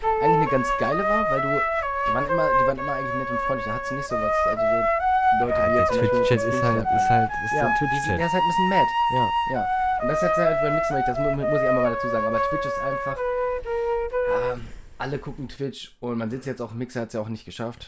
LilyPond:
\new Staff \with { instrumentName = "flute" } { \time 4/4 \tempo 4 = 132 a'4 cis''4 dis''4 e''4 | cis''4 c''4 cis''2~ | cis''4 dis''4 e''4 fis''4 | dis''4 b'4 cis''4 fis''4 |
gis''2 ais''2~ | ais''4 fis''4 dis''4 e''4 | fis''8 e''8 dis''4 cis''2~ | cis''4 b'4 ais'4 b'4 | }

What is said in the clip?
eigentlich eine ganz geile war, weil du, die waren immer, die waren immer eigentlich nett und freundlich. Da hat es nicht so was, also so Leute, Ja, die jetzt zum Beispiel mit Twitch-Chat ist halt, ist halt, ist ja, der die sind, der Twitch-Chat. ist halt ein bisschen mad. Ja. Ja, und das hat halt beim Mixer das mu muss ich einmal mal dazu sagen. Aber Twitch ist einfach, ja, alle gucken Twitch und man sitzt jetzt auch, Mixer hat es ja auch nicht geschafft.